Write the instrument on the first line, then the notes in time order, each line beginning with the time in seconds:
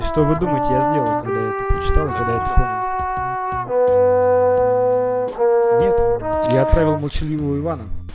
trombone
0.00 E4
0.41 D4
1.24 G4
2.07 F#4
3.67 B3
5.37 A#3
6.19 D#4